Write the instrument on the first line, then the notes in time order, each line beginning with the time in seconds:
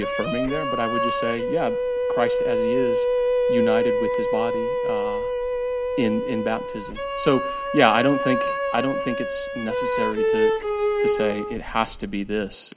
violin
0.00 C#5
0.23 D#5
0.49 C#5
1.38 B4
6.95 C#5
9.68 B4
10.15 A4
10.62 G#4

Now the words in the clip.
affirming there. But I would just say, yeah, Christ as he is, united with his body uh, in in baptism. So yeah, I don't think I don't think it's necessary to to say it has to be this.